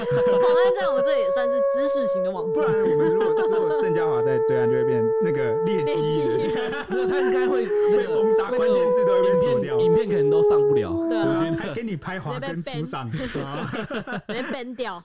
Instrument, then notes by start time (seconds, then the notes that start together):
horn
0.00 B4
0.76 C#5
2.35 A4
6.88 F#4
7.65 G#4
8.06 A4
8.48 B4
9.67 A4
10.06 G#4
10.84 E4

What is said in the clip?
黄安在我们这里也算是知识型的网红，不然我们如果如果邓家华在对岸，就会变那个劣迹艺人，没有他应该会被封杀，关键字都会被锁掉，影片可能都上不了。对，我觉得还给你拍华灯初上，直接 ban 掉。